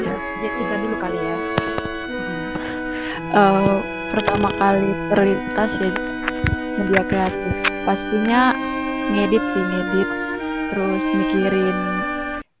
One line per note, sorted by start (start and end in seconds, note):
0.00 0.52 C#4
0.00 2.09 E4
0.00 1.03 G#4
0.00 1.03 C#5
0.54 1.06 B3
1.03 2.07 A3
1.03 2.06 C#5
1.03 3.11 F#5
2.07 3.10 B3
2.07 3.12 D#4
2.07 8.29 B4
3.13 3.64 E3
3.13 5.19 E4
3.13 5.18 G#5
3.64 4.16 F#3
4.16 4.68 G#3
4.69 5.20 E3
5.18 7.27 B3
5.18 7.26 D#4
5.18 7.23 F#5
7.23 8.28 G3
7.23 8.31 D4
7.23 9.30 G5
8.28 9.32 C4
8.28 9.34 D#4
8.28 9.84 C5
9.34 10.36 D4
9.34 10.37 F4
9.34 10.37 F5
9.86 10.88 A#4
10.36 11.37 D#4
10.36 11.38 D#4
10.36 12.42 G5
10.88 11.39 C5
11.37 12.41 B3
11.37 12.41 D4
11.37 12.42 D5